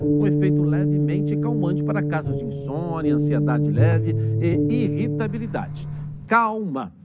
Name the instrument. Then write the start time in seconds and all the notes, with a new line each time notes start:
tuba
0.00 D3
2.25 C#3
3.00 D3
3.75 A2
4.51 D3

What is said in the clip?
com efeito levemente calmante para casos de insônia, ansiedade leve e irritabilidade. Calma.